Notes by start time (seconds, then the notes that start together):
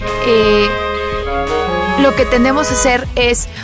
0.00 G#3 G#4 C5 D#5
1.24 C#3 C#5 F5
1.47 D#3 F#5
1.65 F3 G#5
1.86 F#3
2.06 G#3 D#5
2.51 B4